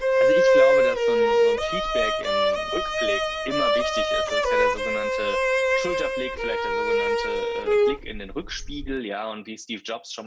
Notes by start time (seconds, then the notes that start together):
0.00 C5
0.95 A#4
1.58 D#5
2.24 D5
2.54 D#5
3.50 D5
3.80 D#5
4.29 D5
4.44 B4
4.76 C5
6.37 A#4
7.64 G#4